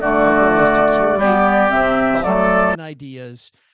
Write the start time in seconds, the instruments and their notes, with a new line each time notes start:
0.00 bassoon D3, clarinet A3, oboe F#4, flute D5
1.16 bassoon G3, clarinet B3, oboe G4
1.69 bassoon C3, clarinet C4, flute E5
2.22 bassoon F#3, clarinet A3, oboe A4, flute D5